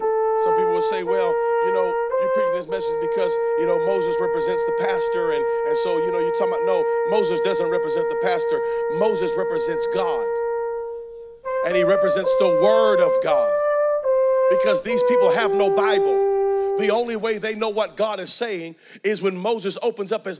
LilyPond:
\new Staff \with { instrumentName = "horn" } { \time 4/4 \tempo 4 = 113 a'2 ais'2 | c''4 ais'2.~ | ais'1~ | ais'1~ |
ais'1~ | ais'4. c''8 d''4 c''4~ | c''4 d''4. c''4. | b'4 g'2. | }